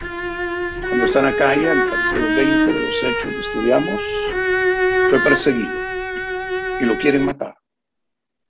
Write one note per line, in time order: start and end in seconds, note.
0.01 0.82 F4
0.83 1.10 F#4
1.11 1.63 G#4
1.63 1.87 F#4
1.87 2.14 F4
2.19 2.69 D#4
2.69 3.22 A#4
3.22 4.30 G#4
4.31 5.12 F#4
5.13 5.39 F4
5.39 7.28 F#4